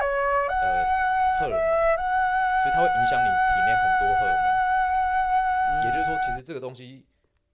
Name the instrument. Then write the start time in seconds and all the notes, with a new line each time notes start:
flute
0.00 C#5
0.48 F#5
1.49 E5
1.96 F#5